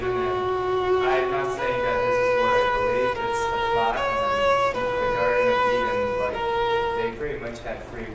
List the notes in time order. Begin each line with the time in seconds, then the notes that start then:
0.00 F#4
1.57 B4
3.15 A#4
3.96 C#5
4.73 B4
6.33 A#4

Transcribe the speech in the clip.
and I'm not saying that this is what I believe. It's a thought, and I'm, the Garden of Eden, like they pretty much had free